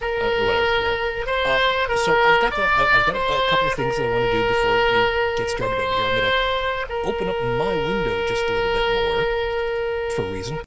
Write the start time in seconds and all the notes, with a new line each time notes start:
0.01 A#4
1.26 C5
1.88 A#4
2.50 D5
3.13 C5
3.77 A#4
5.60 C5
6.89 A#4